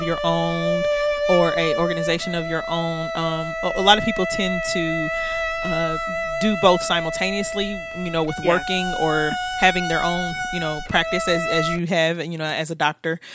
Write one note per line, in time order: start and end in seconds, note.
0.00 2.17 D5
2.19 8.27 E5
8.27 10.88 F#5
10.91 11.78 E5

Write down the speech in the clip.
your own or a organization of your own, um, a lot of people tend to uh, do both simultaneously, you know, with working or having their own, you know, practice as as you have, you know, as a doctor,